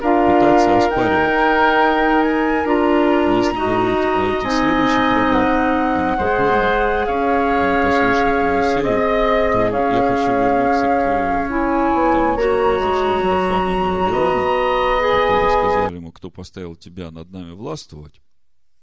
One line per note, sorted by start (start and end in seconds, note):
0.00 0.90 D4
0.00 0.91 F4
0.00 3.53 A#4
0.00 0.90 F5
0.90 2.65 D#4
0.90 2.22 G5
2.22 2.66 G#5
2.65 3.53 D4
2.65 3.53 F4
2.65 4.44 A#5
3.54 4.43 D#4
3.54 4.44 F#4
3.54 6.17 D#5
4.43 6.18 C4
4.43 6.17 D#4
4.43 5.31 G#5
5.31 7.05 F#5
6.17 7.06 G#3
6.17 11.47 G#4
6.17 7.05 C5
7.05 8.82 C#4
7.05 8.83 C#5
7.05 8.82 F5
8.82 9.70 C4
8.82 9.71 D#5
9.71 11.92 C#4
9.71 14.12 C#5
9.71 11.48 F5
11.49 12.37 E4
11.49 12.36 G#5
11.93 12.35 B3
12.35 12.79 A#3
12.35 14.99 F#4
12.35 15.01 A#5
12.79 13.21 G#3
13.21 14.10 F#3
14.11 15.88 B3
14.11 15.88 D#5
14.99 15.87 G#4
14.99 15.89 G#5